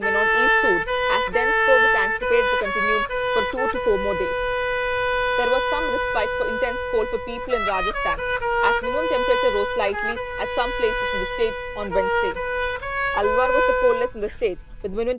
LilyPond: \new Staff \with { instrumentName = "oboe" } { \time 4/4 \tempo 4 = 136 a'2 b'4 a'4~ | a'4 b'4 cis''4 b'4 | a'8 b'2.~ b'8~ | b'1~ |
b'4 e''8 dis''8 cis''8 b'8 ais'4 | b'2~ b'8 gis'8 b'4~ | b'2. ais'4 | b'4 cis''4 b'2 | }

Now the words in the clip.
may not ease soon, as dense fog is anticipated to continue for two to four more days. there was some respite for intense cold for people in Rajasthan as minimum temperature rose slightly at some places in the state on Wednesday. Alwar was the coldest in the state with minimum